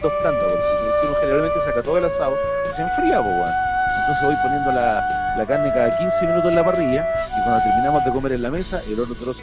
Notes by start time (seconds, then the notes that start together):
0.00 D5
1.83 C#5
2.72 F#5
5.46 E5
7.26 F#5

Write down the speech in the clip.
dos tandas, porque uno generalmente saca todo el asado y se enfría, pues, weón. Entonces voy poniendo la, la carne cada 15 minutos en la parrilla y cuando terminamos de comer en la mesa, el otro trozo